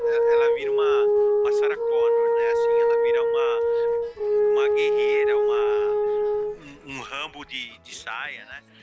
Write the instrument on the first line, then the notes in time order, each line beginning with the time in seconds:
horn
0.00 A#4
0.59 G#4
1.76 A#4
4.16 G#4